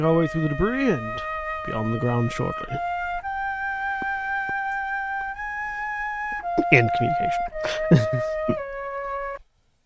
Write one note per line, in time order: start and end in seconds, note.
0.00 2.67 D#5
2.67 3.21 F5
3.22 5.34 G5
5.34 6.41 G#5
6.41 7.49 F5
7.50 8.57 D#5
8.57 9.37 C#5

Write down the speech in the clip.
our way through the debris and be on the ground shortly. End communication.